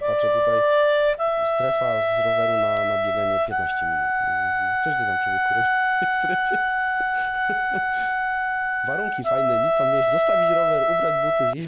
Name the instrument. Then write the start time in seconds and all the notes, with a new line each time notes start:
clarinet
0.00 D5
1.18 E5
3.49 F#5
9.23 E5